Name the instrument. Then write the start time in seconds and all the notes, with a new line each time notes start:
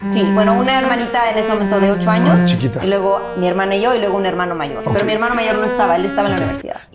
cello
0.01 G3
0.65 C4
0.99 A#3
1.30 A3
1.60 G3
1.92 F3
2.58 A#3
4.67 A3
5.35 B3
5.95 C#4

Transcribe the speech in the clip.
Sí, bueno, una hermanita en ese momento de ocho años. Ah, chiquita. Y luego mi hermana y yo y luego un hermano mayor. Pero mi hermano mayor no estaba, él estaba en la universidad.